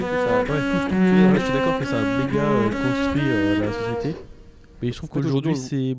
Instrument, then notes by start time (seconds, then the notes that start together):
cello
0.00 B3
0.48 C#4
0.90 F#3
1.37 C4
1.83 C#4
2.30 G#3
2.72 C#4
3.17 D#4
3.65 A#3